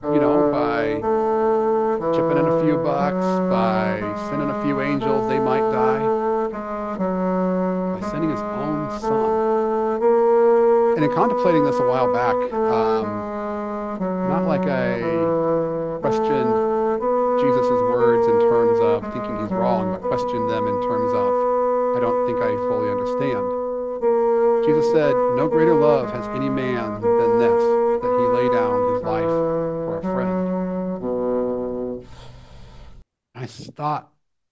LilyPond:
\new Staff \with { instrumentName = "bassoon" } { \time 4/4 \tempo 4 = 60 d4 a4 e4 fis4 | gis4 a4. gis8 fis4 | gis4 a4 ais4 b4~ | b8 a8 gis4 fis4 e4 |
a4 b4 ais4 gis8 fis8 | b1 | ais4 b8 ais8 gis4 ais4 | b4 e4 fis4 b,4 | }